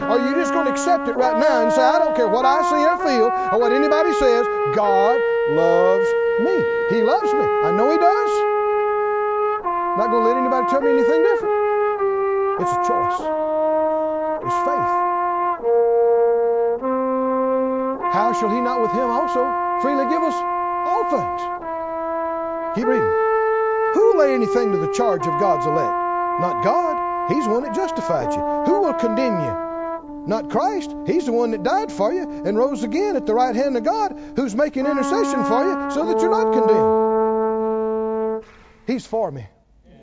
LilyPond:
\new Staff \with { instrumentName = "trombone" } { \time 4/4 \tempo 4 = 50 cis'4 dis'4 f'8 fis'8 gis'4 | ais'2 gis'2 | f'4 ais'8 gis'8 g'8 f'8 dis'4 | f'4 ais4 c'4 f'4~ |
f'2 e'4 a'4 | g'4 f'2 e'8 d'8 | e'4 d'2.~ | d'4 cis'4 a2 | }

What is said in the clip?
Are you just going to accept it right now and say, I don't care what I see or feel or what anybody says, God loves me. He loves me. I know he does. Not going to let anybody tell me anything different. It's a choice. It's faith. How shall he not with him also freely give us all things? Keep reading. Who will lay anything to the charge of God's elect? Not God. He's the one that justified you. Who will condemn you? Not Christ. He's the one that died for you and rose again at the right hand of God, who's making intercession for you so that you're not condemned. He's for me.